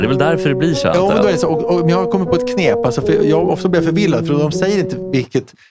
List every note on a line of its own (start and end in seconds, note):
0.00 0.72 F#3
0.72 1.10 C#4
1.15 1.50 B3
1.50 2.25 A#3
2.26 2.62 B3
2.62 3.00 A#3
3.01 3.39 G#3
3.39 3.75 F#3
3.75 4.50 E3
4.52 5.24 F#3